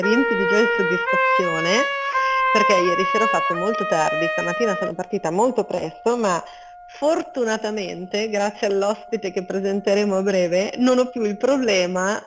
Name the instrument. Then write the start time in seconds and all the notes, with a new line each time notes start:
trumpet
0.02 A#4
1.06 C5
1.41 C#5
2.12 C5
2.82 C#5
3.53 D#5
4.92 F5